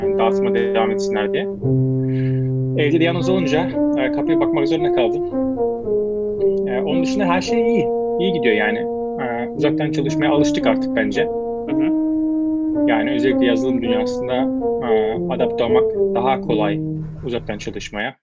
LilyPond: \new Staff \with { instrumentName = "tuba" } { \time 4/4 \tempo 4 = 113 g2. c4~ | c2 c'4 d'4 | e'4 f'4 c'8 ais8 gis4 | g4 c'4 ais2~ |
ais2 dis4 dis'8 d'8 | c'4 ais4 dis'2 | d'4 c'4 b4 c'8 ais8 | a8 f8 ais8 a8 g4 dis4 | }